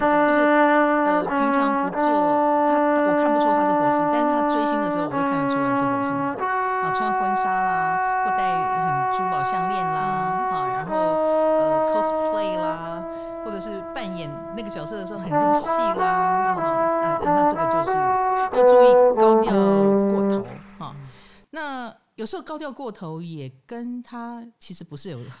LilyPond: \new Staff \with { instrumentName = "trombone" } { \time 4/4 \tempo 4 = 94 d'2 cis'4 d'4~ | d'1 | cis'2 fis'2~ | fis'1~ |
fis'4 dis'2. | e'1 | d'8 e'8 fis'4 e'4 d'8 e'8 | fis'4 b4 a8 g4. | }